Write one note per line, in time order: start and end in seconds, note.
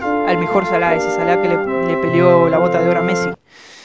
0.00 0.41 D4
0.00 0.83 F4
0.00 0.85 A4
0.00 1.66 F5
0.41 0.83 A3
0.84 1.26 A#3
0.84 1.65 D4
0.84 2.52 G4
1.26 1.64 G3
1.64 2.06 C4
1.64 3.31 C4
1.64 2.50 E5
2.07 2.49 C3
2.50 3.34 F3
2.50 3.34 A4
2.50 3.34 F5